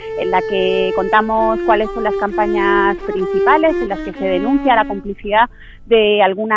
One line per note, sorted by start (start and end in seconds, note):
0.00 1.37 A4
1.37 1.82 F4
1.82 2.28 G4
2.30 2.99 F4
3.00 3.07 G4
3.07 3.18 G#4
3.20 3.65 G4
3.66 3.89 F4
3.90 4.12 D#4
4.14 5.06 C#4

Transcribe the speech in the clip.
en la que contamos cuáles son las campañas principales, en las que se denuncia la complicidad de